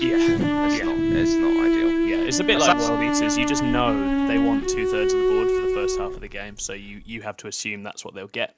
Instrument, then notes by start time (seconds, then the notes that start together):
viola
0.00 E4
0.41 D4
0.81 E4
2.29 D4
3.84 C#4
4.62 F#4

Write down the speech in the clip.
Yeah, It's yeah. not it's not ideal. Yeah, it's a bit That's- like World Eaters. You just know they want two thirds of the board for the first half of the game, so you you have to assume that's what they'll get.